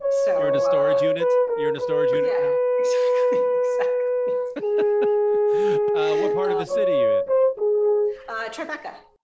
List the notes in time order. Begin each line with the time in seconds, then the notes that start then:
0.00 C#5
1.18 B4
1.48 A#4
1.78 B4
4.59 G#4
6.67 C#5
7.27 C5
7.57 G#4